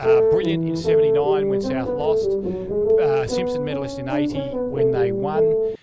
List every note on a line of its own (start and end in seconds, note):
0.03 0.42 A3
0.42 0.83 E3
0.84 1.24 A3
1.24 1.63 G3
1.63 1.84 C4
1.85 2.03 B3
2.03 2.22 A3
2.22 2.43 G3
2.45 2.65 F#3
2.69 2.85 G#3
2.85 3.26 A3
3.29 3.69 B3
3.69 4.09 C#4
4.09 4.30 D4
4.34 4.52 C#4
4.52 4.73 B3
4.75 4.93 A3
4.93 5.33 G3
5.33 5.74 A3